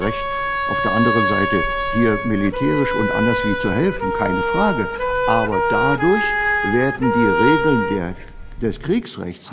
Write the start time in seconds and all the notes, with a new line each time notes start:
0.00 C#5
2.52 B4
4.00 A#4
4.98 B4
5.51 A#4
5.98 G#4
7.01 A#4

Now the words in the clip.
Recht, auf der anderen Seite hier militärisch und anders wie zu helfen, keine Frage. Aber dadurch werden die Regeln der, des Kriegsrechts